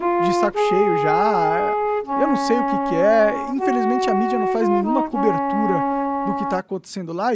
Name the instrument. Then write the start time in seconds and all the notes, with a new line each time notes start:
saxophone
0.00 F4
0.53 G#4
2.02 C#4
3.55 F#4
4.57 F4
4.82 D#4
5.08 C#4